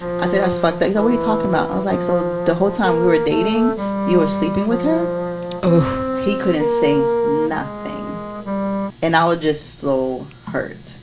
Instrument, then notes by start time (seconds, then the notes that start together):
bassoon
0.00 F3
0.94 E3
1.86 F3
2.82 A#3
3.29 A3
3.76 G3
4.67 F3
5.65 C4
6.58 A#3
7.50 G#3
8.45 G3